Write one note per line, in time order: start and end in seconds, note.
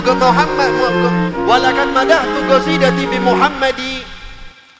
0.00 0.23 F#3
0.00 0.23 C#4
0.00 0.87 A#4
0.00 0.45 A#4
0.23 0.44 F3
0.23 0.34 D#4
0.35 0.45 F4
0.44 0.87 D#3
0.44 0.88 F#4
0.44 1.31 C5
0.87 1.30 F3
0.87 1.10 F4
0.87 1.30 A4
1.12 1.32 D#4
1.30 1.75 A#2
1.30 2.18 C#4
1.30 1.95 F4
1.30 2.18 A#4
1.75 2.19 A#3
1.96 2.18 G4
2.18 2.40 G#3
2.18 2.62 D#4
2.18 3.27 G#4
2.18 2.63 C5
2.40 2.62 F#3
2.63 3.07 F3
2.63 3.52 C#4
2.63 3.04 C#5
3.04 3.51 F#3
3.04 3.48 A#4
3.27 3.49 F#4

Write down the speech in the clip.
محمد ولقد مدحت قصيدتي بمحمد